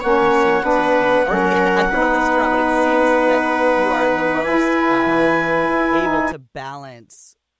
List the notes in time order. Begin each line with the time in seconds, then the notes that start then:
0.00 A#3 C#4 C#5 F#5
0.62 B3 D4 B4
1.27 F#3 C#4 A#4
1.89 B3 D#4 B4
4.43 E4 G#5
5.06 E3
5.68 E4
6.01 D#4